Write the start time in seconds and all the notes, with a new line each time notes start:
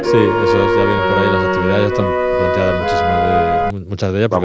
0.00 A#3 F4 A#4 C#5
0.95 F#3 F#4
1.88 B3 B4 D#5
2.78 G#3 G#4 F5